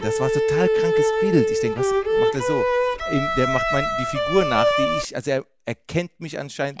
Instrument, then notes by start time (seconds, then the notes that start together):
violin
0.00 A4
1.76 G4
2.05 A4
2.39 B4
2.99 E5
4.14 D5